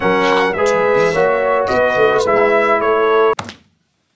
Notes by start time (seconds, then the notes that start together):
0.00 F#3 C#4 A#4 F#5
0.53 G#3 G#4 B4 E5
1.12 A#3 F#4 C#5
1.66 B3 B4 D#5
1.96 A3
2.25 G#3 E4 E5
2.79 A3 A4 C#5